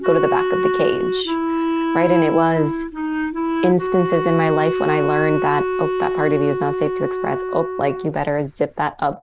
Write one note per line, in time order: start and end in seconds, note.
0.00 1.23 F#4
1.23 2.90 E4
2.91 3.32 D#4
3.32 3.74 E4
3.76 8.13 F#4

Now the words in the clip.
go to the back of the cage. Right. And it was instances in my life when I learned that, oh, that part of you is not safe to express. Oh, like you better zip that up.